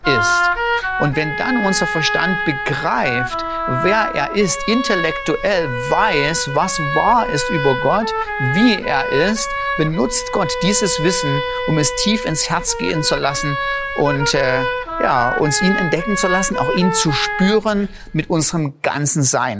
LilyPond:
\new Staff \with { instrumentName = "oboe" } { \time 4/4 \tempo 4 = 109 f'4 ais'8 fis'8 gis'2~ | gis'4. fis'8 e'2 | cis''2 b'2 | cis''4 b'4. a'8 gis'4 |
b'4 cis''4 b'2~ | b'2. ais'8 b'8 | cis''4. b'16 ais'16 b'4 e'8 fis'8 | gis'4 cis''4 b'8 a'8 gis'4 | }